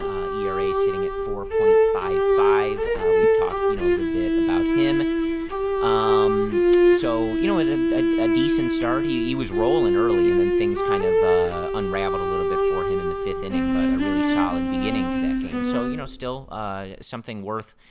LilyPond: \new Staff \with { instrumentName = "viola" } { \time 4/4 \tempo 4 = 120 g'2. a'4 | g'4. a'16 ais'16 a'4 g'8 f'8 | e'2. g'4~ | g'4 f'4 e'2~ |
e'2. f'4~ | f'4. g'8 a'4 g'4~ | g'2. c'4 | d'4 c'2 b4 | }